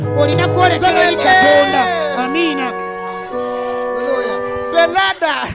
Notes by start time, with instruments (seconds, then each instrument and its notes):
0.00 tuba G#2, trombone B3, horn D#4, trumpet G#4
0.83 tuba G#3, trombone D#4, horn G#4, trumpet B4
1.64 tuba F#3, trombone F#4, horn A#4, trumpet C#5
3.30 tuba B3, horn B4, trumpet D5
4.12 trombone G4